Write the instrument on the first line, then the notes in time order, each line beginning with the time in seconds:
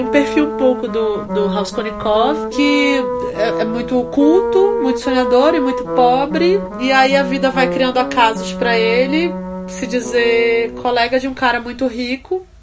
bassoon
0.00 A3
0.85 G#3
1.27 F#3
1.70 G#3
2.12 A3
2.50 B3
3.32 E3
4.17 A#3
5.01 B3
5.83 E3
6.29 F#3
6.69 G#3
7.09 F#3
7.51 F3
7.91 C#3
8.33 F#3
10.00 B2